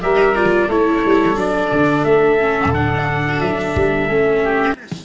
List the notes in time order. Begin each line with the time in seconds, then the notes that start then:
0.00 G3 G4 A#4 E5
0.35 F4 D5
0.68 A3 E4 A4 C#5
1.05 G3
1.36 F#3 D4 D5
1.71 D3
2.04 A3 E5
2.39 C#4
2.71 D3 D4 F#5
3.40 F#3 E5
3.75 G3
4.09 A3 C#4
4.43 G4